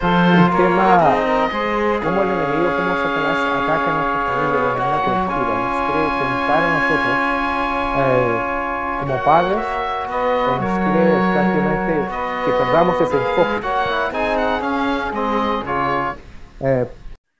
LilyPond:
<<
  \new Staff \with { instrumentName = "oboe" } { \time 4/4 \tempo 4 = 119 c''4 cis''4 dis''2 | f''1~ | f''4. fis''4 gis''4.~ | gis''1~ |
gis''2 fis''4 e''4 | dis''4 cis''2. | dis''2 f''4 fis''4 | gis''8 fis''8 f''4 dis''4 cis''4 | }
  \new Staff \with { instrumentName = "saxophone" } { \time 4/4 a'4 ais'4 gis'8 ais'8 c''4 | cis''1~ | cis''1~ | cis''1~ |
cis''1 | b'4 ais'2. | b'2. cis''4 | gis'1 | }
  \new Staff \with { instrumentName = "trombone" } { \time 4/4 f'2 dis'4 gis'4~ | gis'1~ | gis'4. fis'4 f'4.~ | f'1~ |
f'2 fis'2~ | fis'1~ | fis'2 gis'4 fis'8 e'8 | dis'4 cis'4 c'4 f'4 | }
  \new Staff \with { instrumentName = "cello" } { \time 4/4 f4 ais4 c'4 gis4 | cis'1~ | cis'8 b4 ais8 fis8 cis'4.~ | cis'1~ |
cis'2 ais2 | b4 fis2. | b2 ais8 gis8 ais4 | c'4 cis'4 gis4 cis4 | }
>>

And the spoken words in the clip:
un tema, cómo el enemigo, cómo Satanás ataca a nuestra familia de manera colectiva, nos quiere tentar a nosotros uh, como padres o nos quiere prácticamente que perdamos ese enfoque. Eh,